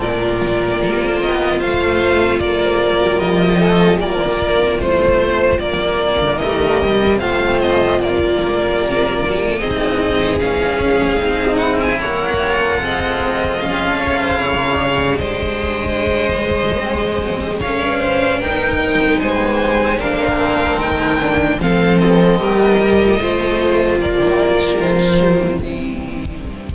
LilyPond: <<
  \new Staff \with { instrumentName = "violin" } { \time 4/4 \tempo 4 = 75 d''4. dis''8 f''4 d''4 | dis''4 d''4 c''4 d''4 | dis''4 f''8 dis''8 d''2 | dis''4 f''4. fis''16 gis''16 fis''4~ |
fis''4 f''2 dis''4~ | dis''2 f''4 g''4 | gis''4 f''4 g''4 f''8 dis''8~ | dis''2 d''4 c''4 | }
  \new Staff \with { instrumentName = "violin" } { \time 4/4 ais'2 c''4 ais'4~ | ais'8 a'8 ais'4 c''4 ais'4~ | ais'4 c''4 ais'2 | gis'2. cis''4 |
dis''4. cis''16 c''16 cis''4 c''4~ | c''2 cis''8 c''8 ais'4 | c''4 ais'2 a'4 | ais'4 c''4 ais'2 | }
  \new Staff \with { instrumentName = "viola" } { \time 4/4 f'1~ | f'1 | g'4 f'2. | dis'4 cis'4 dis'4 ais'4 |
gis'1~ | gis'2. dis'4~ | dis'4 d'4 dis'8 d'8 c'4 | g'4 f'2. | }
  \new Staff \with { instrumentName = "cello" } { \time 4/4 ais,4 ais4 a4 ais4 | f4 ais4 a4 ais4 | a8 g8 a4 ais2 | c'4 cis'4 c'4 ais4 |
c'4 cis'4 cis4 gis4~ | gis2 cis'4 dis'4 | gis4 ais4 dis4 f4 | g4 a4 ais4 f4 | }
>>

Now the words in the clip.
你爱情夺了我心，渴望再次。见你的面，不两人来让我心。耶稣，你心完全属你，